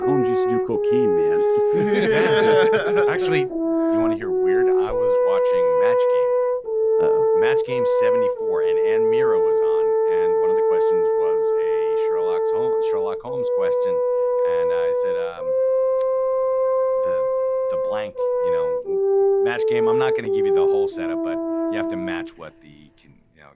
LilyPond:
\new Staff \with { instrumentName = "horn" } { \time 4/4 \tempo 4 = 86 fis'4 gis'2 a'4 | gis'8 fis'8 e'4 fis'4 b'4~ | b'4. a'4. b'4 | a'1~ |
a'2. b'4~ | b'2 c''2~ | c''2 b'4 g'4 | a'4 g'4 e'2 | }